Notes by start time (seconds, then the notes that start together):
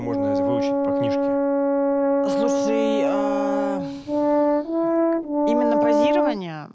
0.00 C#4
4.06 D4
4.64 E4
5.22 D4